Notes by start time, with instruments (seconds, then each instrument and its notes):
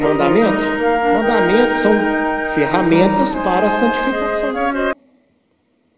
0.00 bassoon D#3, clarinet G4, oboe A#4, flute D#5
0.18 bassoon F3, clarinet F4
0.39 bassoon G3, clarinet D#4
0.59 bassoon G#3
0.78 bassoon A#3, flute F5
1.01 clarinet D4
1.20 bassoon D#3, clarinet D#4, flute G5
2.00 bassoon D#4
2.90 bassoon G3, flute A#5
3.32 bassoon G#3, oboe C5, flute G#5
4.09 clarinet G#4, flute D#5
4.52 bassoon C#4, oboe C#5, flute F5
4.71 clarinet F#4, oboe C5, flute D#5